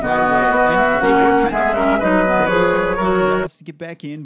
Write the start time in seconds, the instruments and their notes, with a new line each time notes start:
0.00 bassoon B2, clarinet B3, oboe F#4, flute D#5
0.50 bassoon B3
0.76 flute E5
0.99 bassoon A#3, clarinet C#4, flute F#5
1.50 bassoon G#3, clarinet B3, oboe G#4, flute E5
1.74 clarinet C#4, oboe A#4
1.98 bassoon F#3, clarinet D#4, oboe B4, flute D#5
2.26 clarinet B3
2.46 bassoon F3, clarinet G#4, flute C#5
2.96 bassoon F#3, clarinet F#4, oboe A#4